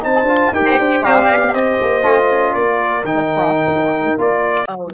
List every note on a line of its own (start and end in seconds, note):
0.00 0.22 C4
0.00 0.25 D#4
0.00 0.53 C5
0.00 0.54 A5
0.22 0.48 D4
0.22 0.53 F4
0.51 0.76 D#4
0.51 2.02 G4
0.51 0.78 A#4
0.51 1.04 G5
0.78 1.04 D4
0.78 1.03 C5
1.03 1.30 C4
1.03 1.52 D5
1.03 1.54 F5
1.30 1.53 B3
1.52 1.78 C4
1.52 2.53 C5
1.52 2.53 D#5
1.80 2.03 A#3
2.02 2.54 A3
2.02 3.02 F4
2.53 3.03 A#3
2.53 4.66 A#4
2.53 3.04 D5
3.03 3.66 D#3
3.03 4.18 D#4
3.03 4.18 G5
3.67 4.17 D#4
4.18 4.66 A#3
4.18 4.66 F4
4.18 4.66 D5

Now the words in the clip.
And The you know what? frosted animal crackers, the frosted ones. Oh